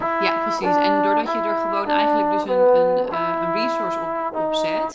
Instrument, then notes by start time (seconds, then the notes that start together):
trombone
0.00 E4
0.64 D4
1.25 E4
1.85 D4
2.46 B3
3.11 E4
4.33 D#4